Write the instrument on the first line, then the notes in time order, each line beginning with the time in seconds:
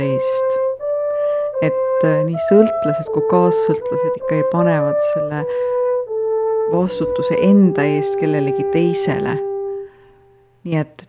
horn
0.00 C5
0.79 D5
1.53 C5
2.33 E5
3.05 A4
3.81 B4
4.20 C5
4.55 D5
5.36 B4
6.06 A4
6.86 B4
7.62 G4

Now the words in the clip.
eest. et äh, nii sõltlased kui kaassõltlased ikkagi panevad selle vastutuse enda eest kellelegi teisele. Nii et